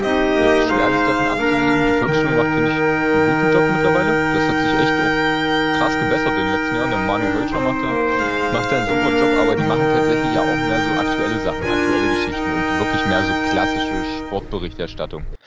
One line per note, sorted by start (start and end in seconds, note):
0.00 0.34 C4
0.00 1.37 D#4
0.00 0.68 G4
0.00 0.68 D#5
0.34 0.68 A#3
0.68 1.38 G#3
0.68 1.38 C5
0.68 2.05 F5
1.37 2.06 A#3
1.37 2.05 D4
1.37 7.51 A#4
2.06 6.84 D#3
2.06 8.87 D#4
2.06 8.17 G5
6.84 7.18 D#4
7.18 7.52 D4
7.51 7.87 C4
7.51 8.87 C5
7.88 8.20 A#3
8.17 8.88 G#3
8.17 9.54 F5
8.87 9.58 A#3
8.87 9.55 D4
8.87 14.33 A#4
9.55 10.93 D#3
9.55 11.59 D#4
9.55 11.61 G5
10.93 11.61 D#4
11.61 12.31 D4
11.61 12.29 F4
11.61 12.29 G#5
12.29 14.34 D#4
12.29 14.35 D#4
12.29 14.36 G5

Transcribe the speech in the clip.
das ist schwer, sich davon abzuheben. Die Volksstimme macht, finde ich, einen guten Job mittlerweile. Das hat sich echt auch krass gebessert in den letzten Jahren. Der Manu Holscher macht da, macht da einen super Job, aber die machen tatsächlich ja auch mehr so aktuelle Sachen, aktuelle Geschichten und wirklich mehr so klassische Sportberichterstattung.